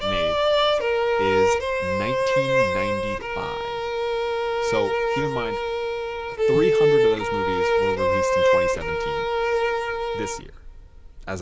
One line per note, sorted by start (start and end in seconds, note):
0.00 0.80 D5
0.80 1.60 A#4
1.60 3.20 C5
3.20 6.36 A#4
6.36 7.16 A4
7.19 7.97 A#4
7.97 8.77 C5
8.80 10.40 A#4